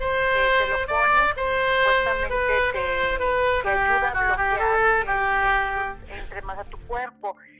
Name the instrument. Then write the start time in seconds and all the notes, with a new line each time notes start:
oboe
0.00 C5
0.87 D5
1.36 C5
2.29 B4
2.74 C5
3.19 B4
3.64 G4
4.13 F#4
4.37 G4
4.58 A4
5.06 G4